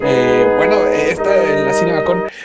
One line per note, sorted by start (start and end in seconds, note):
0.00 1.12 G#3
0.00 1.16 B3
0.00 1.13 D#4
0.00 1.14 G#4
1.16 2.29 G3
1.16 2.29 D#4
1.16 2.29 A#4
1.16 2.29 D#5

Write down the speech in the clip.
Eh, bueno, esta en la CinemaCon,